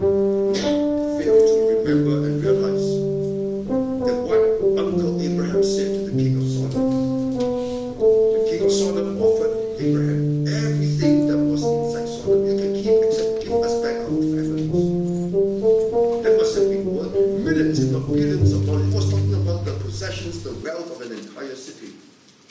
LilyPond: \new Staff \with { instrumentName = "tuba" } { \time 4/4 \tempo 4 = 98 g4 d'4 a4 d4 | g2 c'8 b8 a8 g8 | f4 g4 c4 c'4 | b4 a4 g4 a4 |
d2 d'4 ais4 | g4 a4 ais4 dis4 | f4 g8 a8 ais8 a8 g8 fis8 | g8 dis8 c8 d8 g,2 | }